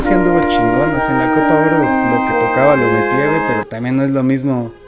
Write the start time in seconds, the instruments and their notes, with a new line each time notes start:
0.00 tuba D4, saxophone F4, trumpet A#4, flute F5
0.92 tuba D#4, saxophone D#4, flute G5
1.39 tuba D4
1.81 tuba C4, trumpet C5
2.29 tuba A#3
2.74 tuba G#3, saxophone F4, flute G#5
3.21 saxophone D#4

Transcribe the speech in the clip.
sí anduvo chingón, o sea, en la Copa Oro lo que tocaba lo metía, güey, pero también no es lo mismo